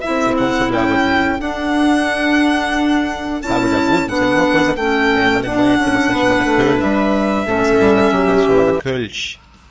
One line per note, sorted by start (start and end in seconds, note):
0.00 1.38 E4
0.00 6.10 A4
0.00 0.34 E5
0.07 0.71 C4
0.37 0.71 F#5
0.71 1.39 C#4
0.71 1.40 G5
1.39 3.41 D4
1.39 3.41 F#5
3.41 4.08 C#4
3.41 4.08 E4
3.41 4.08 A5
4.08 4.75 B3
4.08 4.76 D4
4.08 4.75 F#5
4.75 5.43 A3
4.75 5.46 C#4
4.75 5.42 G5
5.42 5.78 D4
5.42 7.47 D4
5.42 6.77 F#5
5.78 6.11 C#4
6.11 6.44 B3
6.11 7.46 B4
6.44 6.77 A3
6.80 7.45 G3
6.80 8.80 E5
7.45 7.79 A3
7.45 8.80 C#4
7.45 8.12 A4
7.79 8.11 G3
8.11 8.45 F#3
8.11 8.80 G4
8.47 8.80 E3